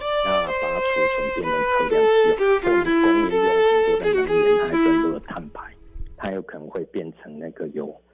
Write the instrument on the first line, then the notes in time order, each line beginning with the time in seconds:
violin
0.00 D5
0.47 C5
1.43 B4
1.90 A4
2.38 G4
2.62 F4
2.85 E4
3.30 A4
4.03 G#4
4.13 F#4
4.28 G#4
4.71 E4